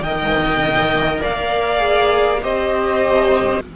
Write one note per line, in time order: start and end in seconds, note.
0.00 1.20 D#3
0.00 1.78 A#4
0.00 1.21 D#5
0.00 1.22 G5
1.21 2.43 A#3
1.21 2.41 D5
1.21 2.43 F5
1.78 2.38 G#4
2.42 3.61 C4
2.42 3.61 G4
2.42 3.61 C5
2.42 3.61 D#5